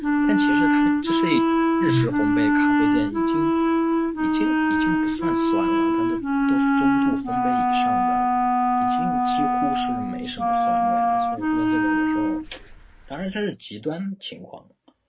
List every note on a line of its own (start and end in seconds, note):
0.00 1.03 D4
1.03 2.06 E4
2.08 3.11 D4
3.11 4.13 E4
4.13 5.16 D#4
5.17 6.20 E4
6.20 7.22 C#4
7.22 10.33 B3
10.36 11.37 A#3
11.37 12.41 D#4